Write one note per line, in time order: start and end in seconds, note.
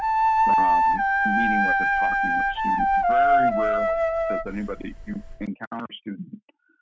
0.00 0.97 A5
0.97 2.54 G5
2.55 2.78 A5
2.78 3.02 G5
3.02 3.50 F5
3.50 4.47 E5